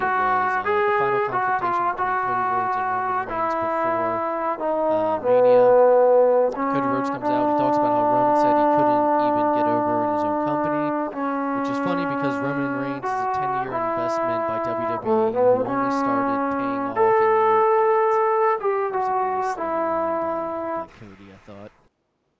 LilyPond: \new Staff \with { instrumentName = "trombone" } { \time 4/4 \tempo 4 = 92 fis'4 gis'4 fis'8 f'8 fis'4~ | fis'4 e'2 dis'4 | b2 cis'4 d'4~ | d'1~ |
d'4 cis'2. | fis'4 e'2 a8 b8 | cis'2 a'2~ | a'8 g'8 fis'4 e'2 | }